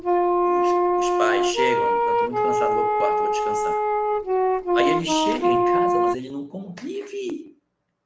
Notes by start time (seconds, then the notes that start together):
0.00 F4
1.54 A#4
2.29 G#4
4.22 F#4
4.62 F4
5.04 D#4
5.38 F4